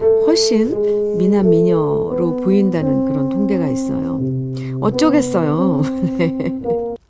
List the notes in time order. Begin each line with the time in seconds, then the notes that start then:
0.00 A3
0.70 G#3
1.42 A3
2.09 B3
2.80 C4
4.18 C3
4.92 B3
5.57 C4
6.64 A#3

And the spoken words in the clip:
훨씬 미남 미녀로 보인다는 그런 통계가 있어요. 어쩌겠어요. 네.